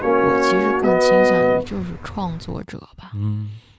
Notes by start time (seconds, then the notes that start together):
0.00 A#3 C#4 F#4 C#5
0.81 B3 D#5